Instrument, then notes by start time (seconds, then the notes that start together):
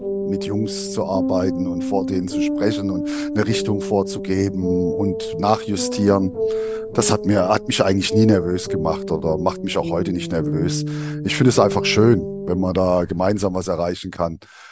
tuba
0.00 G3
1.12 C4
2.30 D4
3.48 G3
4.60 A3
5.75 B3
6.34 A3
6.92 G#3
8.07 A3
8.65 G3
9.23 F#3
9.80 E3
10.36 D3
11.53 G3